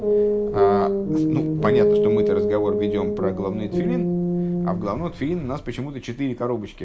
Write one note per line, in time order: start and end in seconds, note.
0.00 0.53 G#3
0.54 1.05 G3
1.05 1.58 D#3
1.60 3.17 G#3
3.17 3.70 F#3
3.72 4.77 F3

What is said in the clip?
А, ну, понятно, что мы-то разговор ведем про головной тфилин, а в головном тфилин у нас почему-то четыре коробочки.